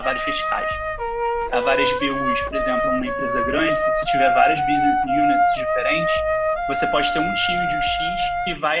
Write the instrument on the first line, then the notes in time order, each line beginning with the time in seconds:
flute
0.01 D#5
0.98 A#4
1.50 B4
1.99 C#5
2.51 D#5
3.04 C#5
3.53 D#5
4.04 F5
4.54 F#5
5.06 F5
5.56 D#5
6.55 F5